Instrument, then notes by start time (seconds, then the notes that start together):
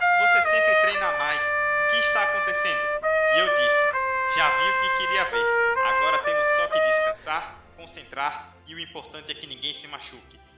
trumpet
0.00 F5
0.44 D#5
0.93 D5
3.02 D#5
3.46 D5
3.93 C5
5.32 A#4
5.75 C5
6.23 D5
6.70 D#5